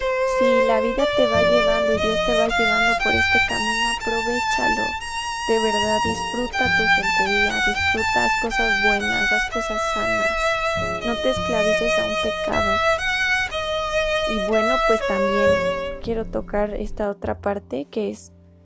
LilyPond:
\new Staff \with { instrumentName = "violin" } { \time 4/4 \tempo 4 = 120 c''2 d''2 | dis''4 f''4 g''4 ais''4 | a''2 ais''2~ | ais''4 g''4 a''8 g''8 fis''8 g''8 |
a''4 g''4 fis''4 e''4~ | e''2 dis''2~ | dis''4 e''4 fis''4 dis''4~ | dis''4 e''4 cis''2 | }